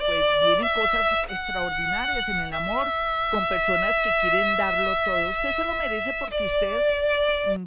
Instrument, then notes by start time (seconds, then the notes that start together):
violin
0.00 D5
0.62 E5
1.28 F#5
2.51 E5
6.30 D5